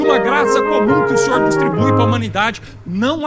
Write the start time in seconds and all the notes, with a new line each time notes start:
0.00 G3 A#3 A#4 D#5
0.24 C#5
0.41 G#3 C4 C5
0.64 D#4 G#4
0.87 C#3 F4 A#4
1.09 A#3
1.32 D#3 D#4 G4
1.54 C#4
1.72 G#2 C4 D#4 G#4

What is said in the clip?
uma graça comum que o Senhor distribui para a humanidade. Não